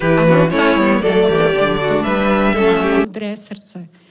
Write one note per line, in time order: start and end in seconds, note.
0.00 0.52 E3
0.00 0.27 E4
0.00 0.25 G4
0.00 0.49 B4
0.27 0.50 D4
0.27 0.51 F#4
0.50 0.76 A3
0.50 0.75 C#4
0.50 1.01 E4
0.50 1.01 C#5
0.76 1.01 G3
0.76 1.03 B3
1.01 1.28 F#3
1.01 1.53 A3
1.01 1.27 A4
1.01 2.03 D5
1.28 1.53 E3
1.28 1.79 G4
1.53 2.04 D3
1.53 2.56 D4
1.80 2.04 F#4
2.03 2.56 G3
2.03 2.53 B4
2.03 3.04 E5
2.53 3.04 A3
2.53 3.04 C#4
2.53 2.79 A4
2.81 3.04 G4